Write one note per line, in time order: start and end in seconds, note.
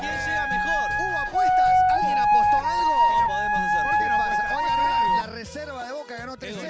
0.00 1.30 G#5
1.31 1.95 F#5
1.95 2.60 G#5
2.63 3.28 A#5
3.28 4.56 G#5
4.56 5.21 A#5